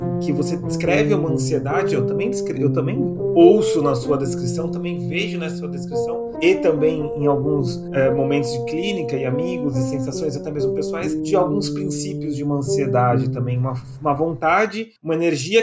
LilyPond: \new Staff \with { instrumentName = "tuba" } { \time 4/4 \tempo 4 = 142 f4. e8 d4 c4 | g2 c4 f8 g8 | a4 ais8 c'8 f2~ | f2 ais4 dis'8 d'8 |
c'8 ais8 a8 g8 f4 ais4~ | ais2 b4 c'4 | fis4 g4 dis4 d4~ | d2 g4 c4 | }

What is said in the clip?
que você descreve uma ansiedade, eu também, eu também ouço na sua descrição, também vejo na sua descrição, e também em alguns eh, momentos de clínica e amigos e sensações até mesmo pessoais, de alguns princípios de uma ansiedade também, uma, uma vontade, uma energia